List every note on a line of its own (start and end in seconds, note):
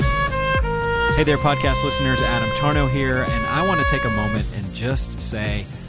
0.00 0.30 C#5
0.30 0.61 C5
0.62 1.25 A#4
1.26 3.13 C5
3.14 4.39 C#5